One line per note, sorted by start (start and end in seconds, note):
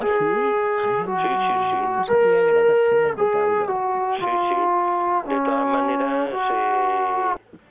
0.00 1.05 G#4
1.06 2.08 F#4
2.08 3.13 A#4
3.17 3.67 G#4
3.67 4.20 F#4
4.20 5.24 F4
5.24 6.30 C#4
6.31 7.36 F#4